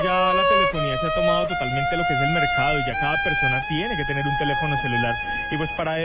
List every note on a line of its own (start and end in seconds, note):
0.00 0.72 C#5
0.74 1.46 D#5
1.49 2.92 F5
2.92 3.61 G5
3.61 5.78 G#5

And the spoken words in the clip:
ya la telefonía se ha tomado totalmente lo que es el mercado y ya cada persona tiene que tener un teléfono celular. Y pues para